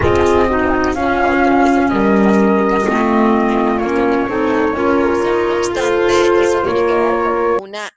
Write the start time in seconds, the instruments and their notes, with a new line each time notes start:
0.00 double bass C4, clarinet F4, horn G#4, flute D#5
0.48 clarinet D#4, horn F#4
0.94 double bass C#4, clarinet C#4, horn F4, flute F5
1.89 double bass G3, horn A#4, flute D#5
2.86 double bass A3, clarinet C4, horn F4
3.78 double bass A#3, clarinet C#4, flute C#5
4.28 double bass C4, clarinet D#4, horn A4
4.73 double bass C#4, clarinet F4, horn A#4
5.22 double bass D#4
5.69 double bass F4, horn A4, flute C5
6.64 double bass A#3, horn A#4, flute C#5